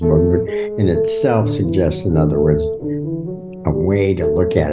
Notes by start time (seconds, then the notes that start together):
0.01 A3
0.45 G#3
0.92 A3
1.39 D3
1.62 E3
1.86 F#3
2.10 D3
2.33 A3
2.81 D3
3.04 E3
3.25 F#3
3.71 G3
4.19 A3